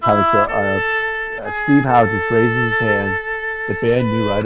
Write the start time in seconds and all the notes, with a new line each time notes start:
0.01 E4
0.47 A4
1.44 G#4
1.87 A4
3.98 B4